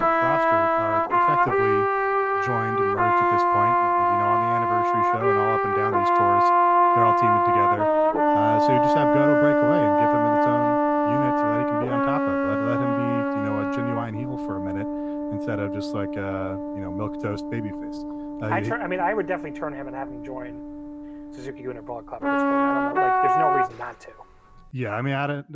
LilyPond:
\new Staff \with { instrumentName = "trombone" } { \time 4/4 \tempo 4 = 81 e'4. f'8 g'2 | f'2. g'4 | f'2~ f'8 dis'8 d'4~ | d'1 |
cis'2. d'4~ | d'1~ | d'1~ | d'2 cis'4 fis'4 | }